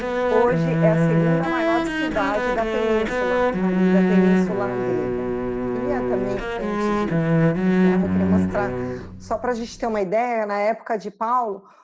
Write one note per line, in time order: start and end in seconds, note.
0.00 0.47 B3
0.50 1.44 E3
1.44 1.87 E4
1.87 2.10 D#4
2.14 2.34 C#4
2.34 2.58 B3
2.59 3.06 A3
3.09 3.53 B3
3.53 4.48 F#3
4.48 6.37 B2
6.39 6.60 A#3
6.60 7.07 G#3
7.10 7.55 E3
7.55 8.03 F#3
8.03 8.50 F#2
8.51 8.98 B2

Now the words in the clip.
Hoje é a segunda maior cidade da península, ali da península grega. E é também, antes de encerrar, eu queria mostrar, só para a gente ter uma ideia, na época de Paulo,